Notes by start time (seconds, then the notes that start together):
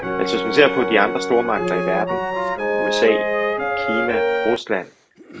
0.00 F#3 C#4 A#4 F#5
1.53 F3 G#4 C#5 G#5
2.06 F#3 F#4 A#5
2.34 F4
2.56 G#3 D#4 C5 G#5
3.06 G#4 D#5
3.57 C#4 C#5 F5
4.09 A#3 A#4 G5